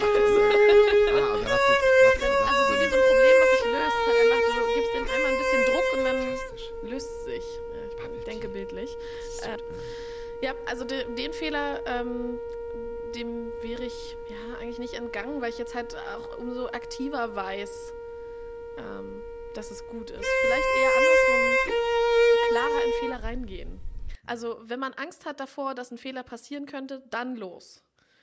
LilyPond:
\new Staff \with { instrumentName = "violin" } { \time 4/4 \tempo 4 = 83 gis'2 cis''8 c''8 cis''4 | c''4 ais'2 c''4~ | c''4 ais'2.~ | ais'1~ |
ais'1~ | ais'1~ | ais'1 | c''2 ais'2 | }